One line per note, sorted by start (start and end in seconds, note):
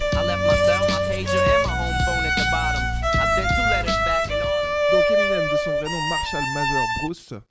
0.00 1.22 D5
1.25 1.67 C#5
1.68 3.02 F#5
3.02 3.41 E5
3.41 3.83 F5
3.85 4.27 E5
4.29 5.84 D5
5.84 6.25 A#5
6.25 7.09 A5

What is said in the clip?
I left my my pager, and my home phone at the bottom. I sent two letters back in autumn. Donc Eminem, de son vrai nom Marshall Mather Bruce,